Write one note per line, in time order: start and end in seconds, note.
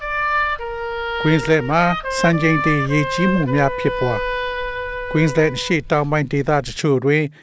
0.00 0.58 D5
0.58 1.74 A#4
1.74 2.03 D#5
2.03 2.32 C5
2.32 2.88 D5
2.88 3.46 C5
3.46 5.77 B4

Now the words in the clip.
Queensland မှာ စံချိန်တင်ရေကြီးမှုများဖြစ်ပွား Queensland ရှေ့တောင်ပိုင်းဒေသတချို့တွင်